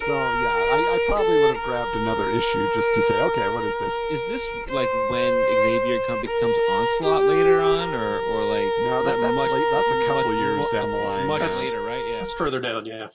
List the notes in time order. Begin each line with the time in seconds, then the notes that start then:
0.00 A#4
1.17 A4
1.54 A#4
4.68 C5
6.26 A#4
7.03 G4
7.79 A#4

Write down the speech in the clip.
So, yeah, I, I probably would have grabbed another issue just to say, okay, what is this? Is this like when Xavier come, becomes Onslaught later on, or or like No, is that, that's much- late. That's a couple much- years mu- down the line. Much That's- later, right? Yeah. That's further down, yeah.